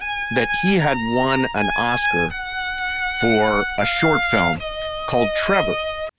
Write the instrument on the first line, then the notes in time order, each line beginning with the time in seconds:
violin
0.00 G#5
0.79 A#5
1.55 G#5
2.30 F#5
3.79 F5
4.59 D#5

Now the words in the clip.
that he had won an Oscar for a short film called Trevor,